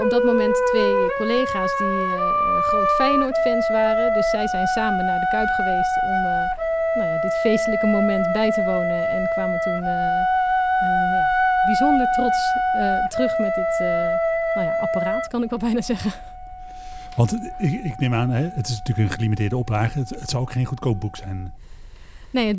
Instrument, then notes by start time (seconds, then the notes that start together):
flute
0.00 B4
1.09 C#5
2.17 D5
3.30 E5
4.36 F#5
6.57 E5
9.81 F#5
13.12 E5
15.27 F#5